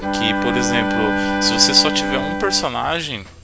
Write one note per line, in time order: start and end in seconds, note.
0.00 2.65 G3
0.00 2.65 D4
0.00 2.65 B4
0.00 2.65 G5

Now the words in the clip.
que, por exemplo, se você só tiver um personagem,